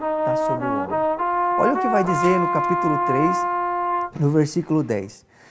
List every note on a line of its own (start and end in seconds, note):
0.00 0.59 D#4
0.59 0.88 C#4
0.90 1.18 D#4
1.18 1.74 F4
1.74 2.04 F#4
2.06 4.12 F4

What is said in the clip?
está sobre o homem. Olha o que vai dizer no capítulo 3, no versículo 10.